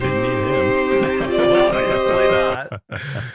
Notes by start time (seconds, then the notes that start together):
0.00 C4 D#4 G4 C5
1.27 F4 D5
1.71 G4 C5 D#5